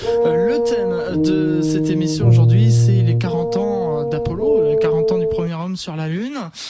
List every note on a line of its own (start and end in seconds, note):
0.02 1.10 A#3
1.10 2.19 D#3
2.20 3.24 A#2
3.24 4.33 A#3
4.38 5.47 A3